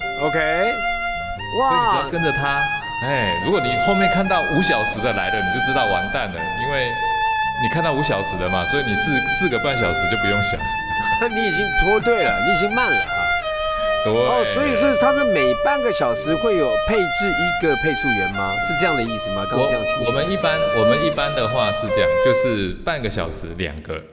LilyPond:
\new Staff \with { instrumentName = "violin" } { \time 4/4 \tempo 4 = 85 f''2 ais''4 gis''4 | ais''4 f''4 gis''4 g''4~ | g''4 a''2. | g''4. f''4. a''4 |
g''4 f''4 g''8 f''8 dis''4 | d''2. dis''4 | f''4 g''4 f''4 dis''4~ | dis''4 d''4 dis''4 c''4 | }